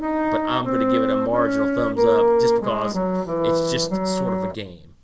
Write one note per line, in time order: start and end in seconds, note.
0.00 0.63 D#4
0.63 1.29 C4
1.32 1.95 C#4
1.95 2.61 A#3
2.61 2.93 G#3
2.93 3.25 F#3
3.25 3.89 E3
3.89 4.54 F#3